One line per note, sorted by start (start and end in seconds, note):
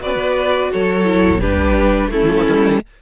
0.00 0.70 B3
0.00 1.04 F#4
0.00 0.72 B4
0.00 0.72 D5
0.72 1.41 F#3
0.72 1.40 A4
0.72 1.40 C#5
1.04 1.39 E4
1.40 2.07 G3
1.40 2.11 D4
1.40 2.10 G4
1.40 2.10 B4
2.07 2.42 A3
2.07 2.80 C#4
2.07 2.80 E4
2.07 2.80 A4
2.48 2.80 G3